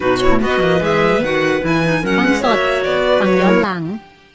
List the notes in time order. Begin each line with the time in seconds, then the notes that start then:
0.00 B2 D#4 F#4 B4
0.19 E4 C#5
0.40 B3 F#4 B4 D#5
0.60 A#3
0.80 G#3 G#4 E5
1.20 D#3 F#4 F#5
1.61 E3 E4 G#5
1.83 D#4
2.02 F#3 C#4 A#4 F#5
2.23 G#3 B4
2.40 A#3 F#4 C#5 E5
2.83 B3 D5
3.08 B4
3.22 F#3 C#5
3.44 E4 A#4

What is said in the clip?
ช่องทางไหนฟังสดฟังย้อนหลัง